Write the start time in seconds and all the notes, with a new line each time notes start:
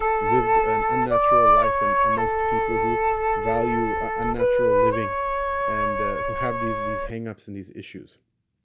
0.00 A4
1.09 D5
1.63 C#5
2.17 A4
4.38 B4
4.91 C#5